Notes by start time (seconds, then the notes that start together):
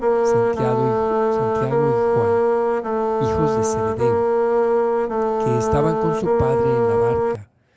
0.00 A#3
0.55 A3
1.69 A#3
2.83 A3
3.98 A#3
5.08 A3
6.24 A#3